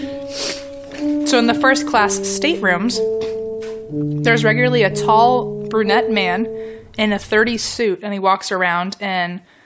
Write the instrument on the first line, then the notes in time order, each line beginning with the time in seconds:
tuba
0.00 C#4
0.96 D4
1.96 G3
2.92 A3
3.89 D3
4.89 G#3
5.83 A3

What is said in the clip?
So in the first class staterooms, there's regularly a tall brunette man in a 30s suit, and he walks around, and